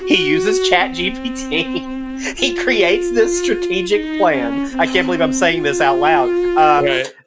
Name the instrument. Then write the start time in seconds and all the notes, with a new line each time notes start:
viola
0.00 F#4
0.78 C4
2.38 F4
3.90 D#4
4.30 C#4
4.71 C4
5.49 F4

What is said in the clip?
He uses Chat GPT. he creates this strategic plan. I can't believe I'm saying this out loud. Uh, right.